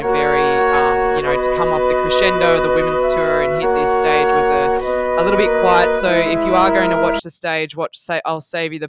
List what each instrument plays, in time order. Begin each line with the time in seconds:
0.00 bassoon A#3, clarinet F#4, oboe C#5, flute F#5
1.22 bassoon B3, oboe B4, flute D#5
3.02 flute E5
3.60 bassoon A#3, oboe C#5, flute F#5
4.79 bassoon B3, oboe B4, flute D#5
5.43 bassoon A#3
6.00 bassoon G#3, clarinet E4, flute E5
6.62 oboe A#4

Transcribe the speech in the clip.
A very, um, you know, to come off the crescendo of the women's tour and hit this stage was a a little bit quiet. So if you are going to watch the stage, watch say I'll save you the